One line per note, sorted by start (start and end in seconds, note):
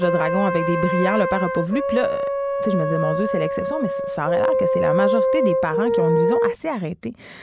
0.00 1.69 C5
1.69 4.23 C#5
4.24 5.70 C5
5.70 6.54 A#4